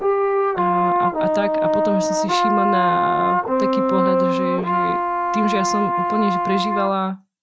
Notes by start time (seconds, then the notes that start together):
0.00 G4
0.56 F4
1.14 D#4
2.28 F4
3.46 C4
4.63 F4